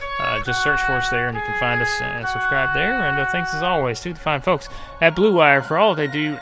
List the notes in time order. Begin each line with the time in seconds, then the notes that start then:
0.00 C#5
0.45 F#4
1.33 G#4
2.21 F#4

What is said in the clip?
Uh, just search for us there, and you can find us and subscribe there. And uh, thanks as always to the fine folks at Blue Wire for all they do.